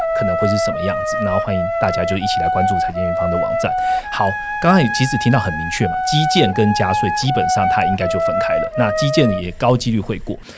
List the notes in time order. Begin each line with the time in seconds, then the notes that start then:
0.00 E5
0.72 D#5
1.45 E5
2.19 F#5
2.93 E5
3.64 F#5
4.02 G#5
5.79 F#5
6.52 G#5
7.25 F#5
7.98 E5
8.70 D#5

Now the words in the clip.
可能会是什么样子？然后欢迎大家就一起来关注财经云方的网站。好，刚刚也其实听到很明确嘛，基建跟加税基本上它应该就分开了。那基建也高几率会过。